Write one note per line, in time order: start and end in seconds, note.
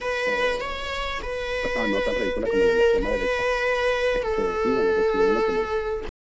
0.00 0.60 B4
0.60 1.20 C#5
1.22 2.43 B4
2.45 3.02 A#4
3.02 4.22 B4
4.22 6.04 A4